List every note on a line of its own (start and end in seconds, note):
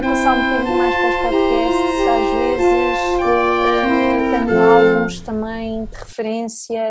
0.00 0.65 C4
0.00 0.64 E4
0.00 3.21 C5
0.00 0.64 G5
0.64 1.29 F4
0.64 1.28 F4
0.64 1.28 A5
1.28 2.56 E4
1.28 1.61 G4
1.28 2.58 A#5
1.61 1.93 F4
1.94 2.56 G4
2.56 3.83 F4
2.56 3.21 F4
2.56 3.18 A5
3.18 3.81 A#3
3.18 3.84 D5
3.18 4.45 G5
3.81 4.45 C4
3.81 4.47 E4
3.81 4.16 C5
4.18 4.46 A#4
4.46 5.13 F3
4.46 5.12 C4
4.46 5.10 A4
4.46 5.11 F5